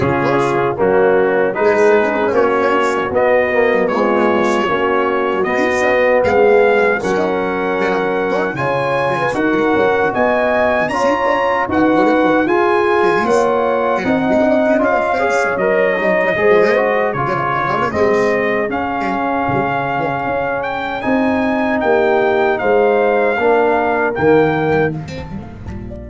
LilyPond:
<<
  \new Staff \with { instrumentName = "trumpet" } { \time 4/4 \tempo 4 = 77 gis'4 fis'4 b'4 cis''4 | dis''4 cis''2 dis''4 | f''4 fis''2 gis''4 | fis''4 gis''4 ais''4 fis''4 |
gis''4 fis''2 f''4 | dis''2 cis''4 dis''4 | f''2~ f''8 g''8 gis''4 | g''4 f''2 g''4 | }
  \new Staff \with { instrumentName = "horn" } { \time 4/4 f'4 cis'4 gis'4 fis'4~ | fis'4 f'4 fis'2 | gis'4 ais'2 cis''8. b'16 | ais'4 dis''4 cis''4 b'4 |
gis'4 cis''4 dis''4. cis''8~ | cis''4 c''4 gis'2~ | gis'1 | g'4 c''4 ais'2 | }
  \new Staff \with { instrumentName = "trombone" } { \time 4/4 cis'4 ais4 dis'4 cis'4 | b8 ais8 gis4 cis'4 b4~ | b4 cis'2 f'4 | fis'2 f'4 fis'4 |
f'2 dis'4 f'8 gis'8 | ais'8 dis'8 gis'8 fis'8 f'4 c'4 | cis'2. dis'4~ | dis'2 d'4 ais4 | }
  \new Staff \with { instrumentName = "tuba" } { \time 4/4 cis4 fis4 gis4 ais4 | b2 ais4 b4 | gis4 fis2 cis4 | dis'8 cis'8 b4 cis'4 dis'4 |
f'4 ais4 c'4 cis'4 | fis4 gis4 cis4 gis4 | cis'4 cis4 cis'4 c'4 | ais4 gis4 ais4 dis4 | }
>>